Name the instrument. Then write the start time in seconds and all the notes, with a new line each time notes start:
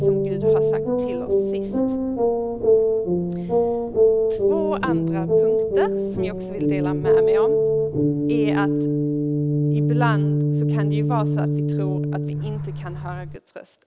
tuba
0.00 G3
0.41 A3
0.85 B3
1.27 G3
1.72 C4
2.16 A#3
2.63 A3
3.05 F3
3.49 A#3
3.94 A3
4.38 G3
4.84 E3
5.27 A3
5.70 G3
6.15 F#3
6.57 D3
7.03 A3
7.95 D3